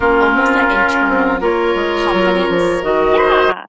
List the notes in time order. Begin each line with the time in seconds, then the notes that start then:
0.00 A#3 C#4 F4 A#4
0.34 C4
0.67 C#4
1.08 C4
1.40 A#3 F4 A#4 C#5
1.75 G#3
2.12 F#3
2.48 F3
2.82 D#3 F#4 D#5
3.17 C5